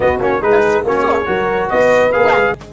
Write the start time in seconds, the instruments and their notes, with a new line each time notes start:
0.00 trombone B3, tuba B3, horn F#4, trumpet D#5
0.20 tuba A#3, trombone C#4, trumpet C#5
0.41 tuba G#3, trombone D#4, horn G#4, trumpet B4
0.83 tuba A#3, trombone C#4, horn F#4, trumpet C#5
1.08 horn G#4
1.25 tuba F#3, trombone F#4, horn A#4
1.68 tuba B3, horn B4, trumpet D#5
2.12 tuba A#3, trombone G#4, trumpet F5
2.35 tuba G#3